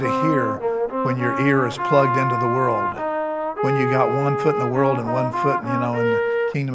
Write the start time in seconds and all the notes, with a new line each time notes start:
0.00 C4
0.59 A#3
0.89 C4
1.17 C#4
1.77 F4
2.96 D#4
3.56 G#4
4.73 C#4
5.05 D#4
5.32 F4
5.63 C#4
5.93 A#4